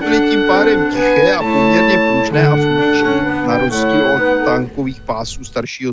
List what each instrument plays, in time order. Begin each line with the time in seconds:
0.00 double bass D4, clarinet D4, horn A4, oboe F#5
0.47 double bass C4
0.91 double bass B3, horn B4, oboe G#5
1.39 double bass A3, clarinet E4, horn C#5, oboe A5
2.31 double bass D3, clarinet D4, horn A4, oboe F#5
2.77 double bass D4
3.03 double bass C#4
3.22 double bass B3, horn B4
3.50 oboe G5
3.69 double bass A3, clarinet E4, horn C#5, oboe F#5
4.14 double bass B3, clarinet D#4, horn B4
4.39 horn A4